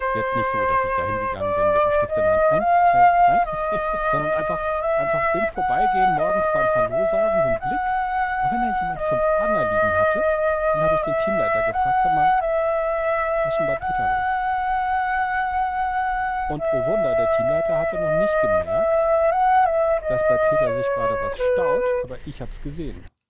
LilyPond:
\new Staff \with { instrumentName = "flute" } { \time 4/4 \tempo 4 = 87 c''2 d''4 dis''8. f''16~ | f''4 dis''2 e''4 | fis''4 dis''4 e''4 fis''4~ | fis''4 dis''2. |
e''4 fis''4 e''2 | fis''1 | e''2 dis''4 e''4 | fis''8 e''8 dis''4 cis''4 b'4 | }